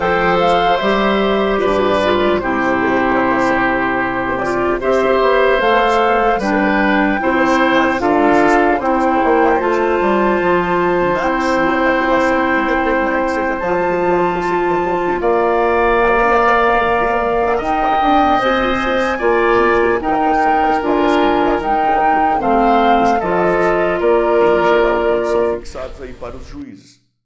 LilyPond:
<<
  \new Staff \with { instrumentName = "flute" } { \time 4/4 \tempo 4 = 75 g''8 f''8 e''4 d''4 c''4~ | c''4. d''8 e''4 f''4 | g''2 f''4 g''4 | a''2 g''2~ |
g''4 a''2 f''4~ | f''2 g''4 gis''4~ | gis''4 g''4 gis''4 g''4 | f''4 dis''4 d''2 | }
  \new Staff \with { instrumentName = "oboe" } { \time 4/4 c''2 b'4 g'4~ | g'2 c''2 | b'4 c''4 a'4 c''4~ | c''1~ |
c''2. d''4~ | d''2 dis''2 | d''4 ais'2. | c''4 a'4 ais'2 | }
  \new Staff \with { instrumentName = "clarinet" } { \time 4/4 a'4 g'4. f'8 e'4~ | e'4. f'8 g'4 a'4 | d'4 e'4 f'4 e'4 | f'2 e'2~ |
e'4 f'2. | ais'2. c''4 | f'4 dis'4 f'4 dis'4 | c'4 f'2. | }
  \new Staff \with { instrumentName = "bassoon" } { \time 4/4 f4 g4 g,4 c4~ | c2 c'8 b8 a4 | g4 c'4 d'4 c'8 ais8 | a8 g8 f4 c'2~ |
c'4 f2 ais4~ | ais2 dis'8 d'8 c'4 | ais4 dis'4 d'4 dis'4 | a4 f4 ais2 | }
>>